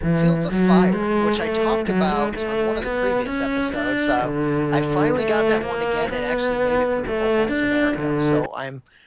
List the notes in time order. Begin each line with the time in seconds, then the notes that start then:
0.02 E3
0.49 F#3
0.92 G#3
1.38 A3
1.87 F#3
2.09 G#3
2.35 A3
2.83 B3
3.26 C#4
3.74 D4
4.21 D3
5.17 A3
5.61 A#3
6.09 B3
7.07 A3
7.48 D4
7.96 D3